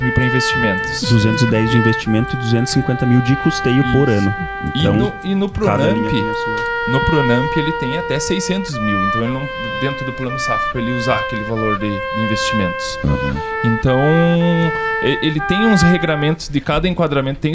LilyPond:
\new Staff \with { instrumentName = "oboe" } { \time 4/4 \tempo 4 = 117 a'2 b'4 a'4 | g'1~ | g'2. ais'4~ | ais'1~ |
ais'4 d''4 c''2 | d''4 c''4. d''8 c''4~ | c''4. b'8 a'4 g'4 | a'2 g'2 | }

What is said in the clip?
mil para investimentos. 210 de investimento e 250 mil de custeio Isso. por ano. Então, e no, e no Pronamp, no Pronamp ele tem até 600 mil, então ele não dentro do plano safra para ele usar aquele valor de, de investimentos. Então e- ele tem uns regramentos de cada enquadramento tem